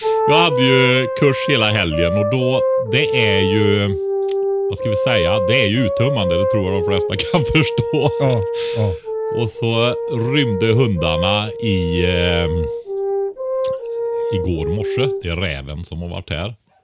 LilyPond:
\new Staff \with { instrumentName = "horn" } { \time 4/4 \tempo 4 = 126 a'4 b'4 c''2 | d''4 c''4 a'2 | g'2 c''2 | cis''4 c''4 gis'4 ais'4~ |
ais'2. a'4 | ais'2. c''4 | ais'2. g'4 | c''4 ais'4. gis'8 g'4 | }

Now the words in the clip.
jag hade ju kurs hela helgen och då, det är ju, vad ska vi säga, det är ju uttömmande. Det tror jag de flesta kan förstå. ja, ja. Och så rymde hundarna i eh, igår morse. Det är räven som har varit här.